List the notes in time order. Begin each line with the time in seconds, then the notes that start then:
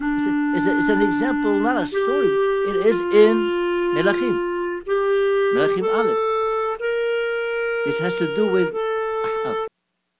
0.00 D4
1.92 G4
2.88 F4
4.86 G4
5.80 A4
6.79 A#4
8.72 A4